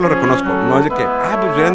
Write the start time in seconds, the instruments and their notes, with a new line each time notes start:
0.00 bassoon F3, clarinet C#4, oboe G#4, flute C#5
0.42 bassoon F#3, oboe F#4, flute A4
0.87 bassoon G#3, clarinet B3, oboe E4, flute B4
1.31 bassoon A3, clarinet A3, flute C#5
1.55 clarinet B3